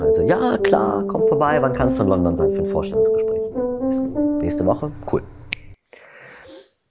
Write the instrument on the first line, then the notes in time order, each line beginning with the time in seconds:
tuba
0.00 A3
0.58 G3
1.17 A3
1.50 B3
1.79 C4
2.37 G3
2.92 A3
3.55 B3
3.80 C4
4.15 D4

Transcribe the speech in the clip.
Also, ja, klar, komm vorbei, wann kannst du in London sein für ein Vorstellungsgespräch? nächste Woche? Cool.